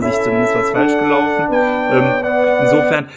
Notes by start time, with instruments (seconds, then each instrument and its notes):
0.00 tuba C#4, trombone E4, horn A4, trumpet E5
0.73 trombone D4, tuba D4, trumpet F#5
1.48 tuba B3, horn B4, trumpet G5
1.86 horn C#5
2.22 trombone B3, horn D5, trumpet F#5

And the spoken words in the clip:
Sicht zumindest was falsch gelaufen. Ähm, insofern,